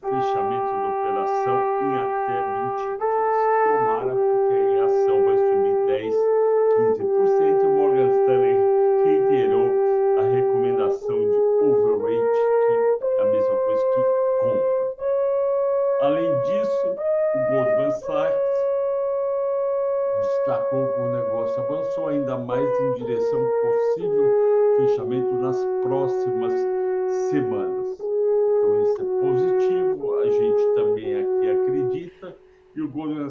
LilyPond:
\new Staff \with { instrumentName = "horn" } { \time 4/4 \tempo 4 = 60 g'2. a'4 | g'2 a'4 g'4~ | g'2. gis'4 | ais'4 c''2 cis''4~ |
cis''4 dis''4 cis''2~ | cis''2~ cis''8 b'8 ais'4 | gis'4 fis'2. | gis'4 fis'4 gis'4 fis'4 | }